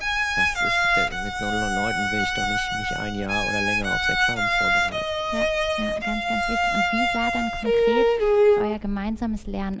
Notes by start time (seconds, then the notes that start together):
0.00 G#5
0.55 F5
1.11 F#5
3.28 G#5
3.84 F#5
4.36 F5
4.91 D#5
6.01 F5
7.64 A#4
8.19 G#4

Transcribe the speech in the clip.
Das ist, mit so Leuten will ich doch nicht mich ein Jahr oder länger aufs Examen vorbereiten. Ja. Ja, ganz, ganz wichtig. Und wie sah dann konkret euer gemeinsames Lernen